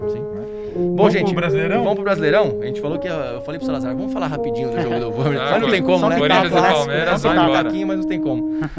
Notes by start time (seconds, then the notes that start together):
0.00 G#3
0.74 F3
1.45 G3
2.14 G#3
2.90 C#4
3.60 C4
4.35 A#3
5.77 C4
6.50 A#3
7.25 D#4